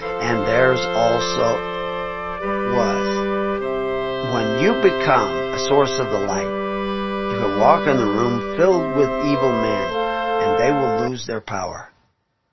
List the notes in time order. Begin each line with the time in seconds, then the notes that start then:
0.00 F3 A4 C5 F5
1.19 D5
2.39 G3 G4 B4
3.58 C3 C5 E5
6.28 G3 B4 D5
8.69 C4 C5 E5
9.29 B3
9.88 A3 A4 F5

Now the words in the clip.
and theirs also was when you become a source of the light, you can walk in the room filled with evil men and they will lose their power.